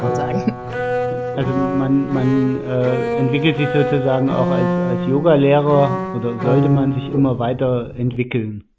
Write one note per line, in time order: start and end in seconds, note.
0.00 0.70 B2
0.70 1.42 B3
1.43 2.14 F#3
2.14 2.86 G#3
2.87 3.56 A#3
3.56 4.28 B3
4.28 5.71 F3
5.71 6.43 F#3
6.43 7.14 C#3